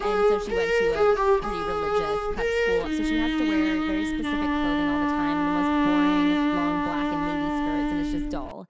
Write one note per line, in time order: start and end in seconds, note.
0.00 0.46 G#4
0.50 0.95 A#4
0.95 1.16 G#4
1.16 1.40 G4
1.42 2.37 G#4
2.37 2.83 A#4
2.83 4.23 D#4
4.23 8.48 D4